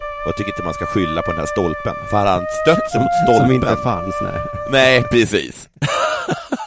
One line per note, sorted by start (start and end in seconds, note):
0.00 2.31 D5
2.31 2.89 D#5
2.90 3.47 F5
3.47 5.21 D5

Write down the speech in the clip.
Och jag tycker inte man ska skylla på den här stolpen, för hade han stött sig som, mot stolpen... som inte fanns, nej. Nej, precis.